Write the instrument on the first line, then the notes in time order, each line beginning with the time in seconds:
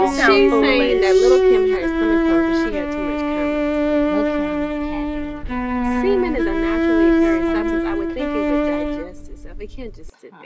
viola
0.00 C#4
0.88 F#4
1.81 E4
2.71 D4
5.48 B3
6.38 E4
8.17 D4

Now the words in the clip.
you sound She's saying that Lil Kim had her stomach pump because she had too much cum in her stomach. Lil Kim having her Semen is a naturally occurring substance. I would think it would digest itself. It can't just sit pumped.